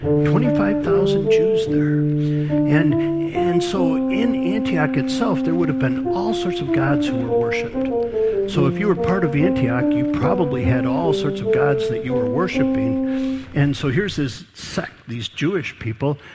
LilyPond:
\new Staff \with { instrumentName = "tuba" } { \time 4/4 \tempo 4 = 144 d4 d'4 g4 a4 | d2 d'4 e'4 | f'4 c'2.~ | c'2~ c'8 f'4. |
e'8 d'8 c'8 ais4 c'8 ais8 a8 | g8 f4 ais4 c'4 d'8~ | d'8 b4 c'4 g4 a8~ | a4 b4 c'2 | }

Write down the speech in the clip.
25,000 Jews there. And, and so in Antioch itself, there would have been all sorts of gods who were worshiped. So if you were part of Antioch, you probably had all sorts of gods that you were worshiping. And so here's this sect, these Jewish people,